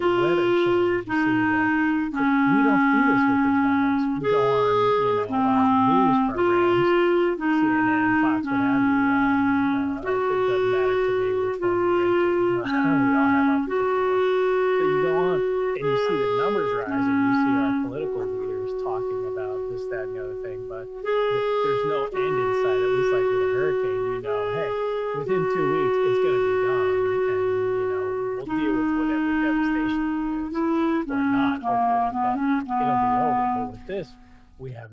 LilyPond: \new Staff \with { instrumentName = "clarinet" } { \time 4/4 \tempo 4 = 57 f'4 dis'4 cis'2 | gis'4 c'4 f'4 dis'4 | cis'4. fis'4. f'4 | cis'4 fis'2 gis'4 |
cis'4 fis'2. | gis'4 fis'2 gis'4 | fis'2. dis'4~ | dis'4 e'8 cis'8 ais8 b16 cis'16 b4 | }